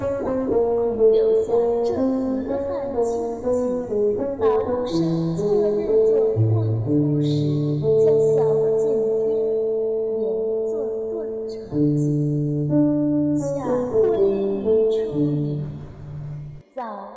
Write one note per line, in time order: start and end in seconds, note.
0.00 0.24 C#4
0.25 0.50 C4
0.50 0.96 A#3
0.96 1.45 A3
1.48 1.95 A#3
1.95 2.44 C4
2.47 2.94 C#4
2.94 3.43 A#3
3.43 3.89 B3
3.89 4.13 G#3
4.17 4.39 C#4
4.39 4.63 A3
4.66 4.90 B3
4.90 5.37 E3
5.37 5.86 G#3
5.86 6.35 A3
6.35 6.83 A2
6.85 7.80 D3
7.80 11.71 A3
11.72 12.69 D3
12.69 13.39 D4
13.39 13.64 C#4
13.66 13.90 B3
13.92 14.16 A3
14.16 14.63 G3
14.63 15.11 A3
15.11 15.60 D3